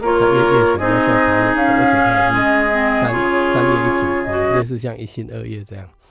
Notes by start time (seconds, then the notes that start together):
0.00 A#3 F4 A#4 C#5
0.77 C4 D#4 G#4 D#5
1.54 C#4 F5
1.93 C#4
2.32 G#3 D#5
2.71 C4
3.07 C#3 F4 C#5
4.23 F#4 D#5